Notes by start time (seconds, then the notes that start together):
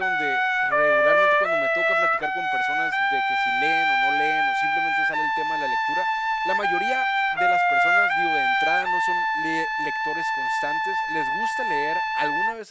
0.00 F#5
0.70 D5
1.44 E5
2.21 F#5
2.91 G5
5.12 A5
6.62 G5
7.36 F5
8.09 G5
8.84 A5